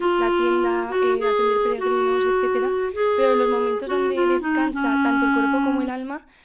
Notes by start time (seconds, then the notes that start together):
0.00 F4
0.88 F#4
1.18 G#4
1.77 F#4
2.93 G#4
3.86 F#4
4.14 F4
4.40 D#4
4.72 C#4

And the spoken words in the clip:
la tienda, eh, atender peregrinos, etcétera. Pero los momentos donde descansa tanto el cuerpo como el alma